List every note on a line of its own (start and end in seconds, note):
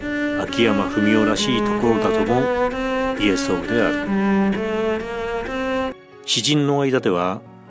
0.00 0.46 D4
0.47 0.91 C#4
0.91 1.36 D4
1.37 1.82 G#3
1.82 2.27 A3
2.27 2.71 B3
2.71 3.17 C4
3.18 3.63 C#4
3.65 4.07 D4
4.07 4.52 G3
4.55 5.00 A3
5.00 5.45 A#3
5.46 5.92 C4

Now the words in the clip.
秋山文夫らしいところだとも言えそうである。詩人の間では